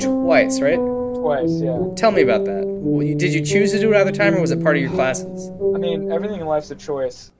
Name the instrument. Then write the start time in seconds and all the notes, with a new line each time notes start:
tuba
0.00 C4
0.70 B3
1.40 E3
1.76 F#3
2.12 G3
2.81 D3
3.49 G3
4.19 E3
4.90 F#3
5.59 G3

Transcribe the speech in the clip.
twice, right? twice, yeah. Tell me about that. Did you choose to do it other time, or was it part of your classes? I mean, everything in life's a choice.